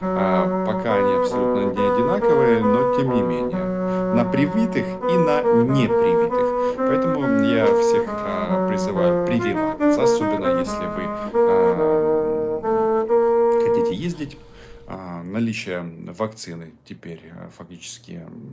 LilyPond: \new Staff \with { instrumentName = "bassoon" } { \time 4/4 \tempo 4 = 138 fis2 b4 b,4 | b4 ais4 b4 b,4 | fis2.~ fis8 b8~ | b8 ais8 gis8 ais4 b4 c'8~ |
c'8 cis'4 ais4 gis4 fis8~ | fis8 f4 f'8 dis'8 d'8 ais8 dis'8 | c'8 gis4. ais4 dis4~ | dis4 a4 ais2 | }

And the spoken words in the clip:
А пока они абсолютно не одинаковые, но тем не менее. На привитых и на непривитых. Поэтому я всех а, призываю прививаться, особенно если вы а, хотите ездить, а, наличие вакцины теперь э, фактически